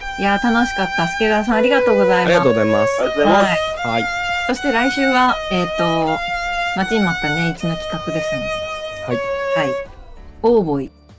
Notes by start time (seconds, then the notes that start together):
0.00 G5
1.51 B4
2.29 C#5
3.02 D#5
3.76 F5
4.55 F#5
5.28 D#5
6.07 F5
6.79 F#5
7.60 D#5
9.10 C#5